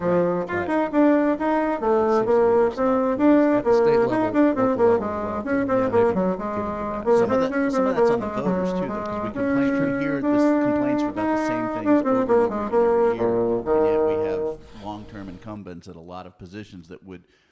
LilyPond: \new Staff \with { instrumentName = "bassoon" } { \time 4/4 \tempo 4 = 132 f4 f'8 dis'8 d'4 dis'4 | a4 ais4 c'4 d'4 | ais4 dis'8 d'8 c'8 ais8 gis4 | cis'8 c'8 ais8 fis8 gis4. ais8 |
c'8 cis'8 c'8 ais8 gis8 fis4 gis8~ | gis8 cis'2 d'4.~ | d'8 dis'4. d'8 c'8 ais8 gis8 | ais4 ais,4 dis2 | }